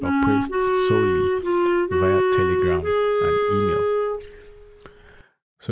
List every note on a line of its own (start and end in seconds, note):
0.00 0.46 C#4
0.49 1.41 F#4
1.42 1.88 F4
1.88 2.80 F#4
2.81 4.19 G#4